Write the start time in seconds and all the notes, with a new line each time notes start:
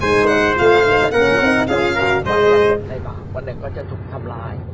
0.00 G#3 D#4 C5 G#5
0.26 F#5
0.55 A3 F4 F5
0.85 D#4
1.11 A#3 C#4 A#4 F#5
1.41 C4 D#4
1.66 C#4 F4 G#4 F5
1.95 F#4 A#4
2.24 G#3 G#4 C5 D#5